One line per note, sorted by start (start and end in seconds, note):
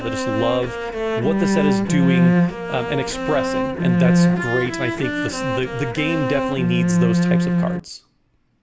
0.00 0.62 C4
0.65 0.93 A#3
0.93 1.22 A3
1.22 1.85 G3
1.88 2.49 F3
2.49 3.11 A#3
3.12 3.74 C4
3.78 4.36 F3
4.36 4.68 F4
4.68 4.99 E4
5.00 5.32 D4
5.32 5.63 C4
5.64 5.95 A#3
5.95 6.56 C4
6.56 7.80 F3